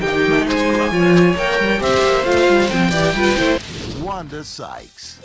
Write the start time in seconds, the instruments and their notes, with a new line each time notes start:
0.00 cello D#3, viola D#4, violin G4 G5
0.47 cello G#3, violin C5 G#5
0.90 cello F3, viola F4, violin C#5
1.36 cello A#3, viola A#4, violin G5
1.59 cello G3
1.78 cello C4, viola G4, violin C5 E5
2.03 cello A#3
2.24 cello A3, viola F4, violin F5
2.48 cello G3
2.69 cello F3, viola C4, violin G5
2.89 cello E3, viola G4, violin D5
3.13 cello G3, viola F4, violin B4
3.37 cello A3, viola E4, violin C5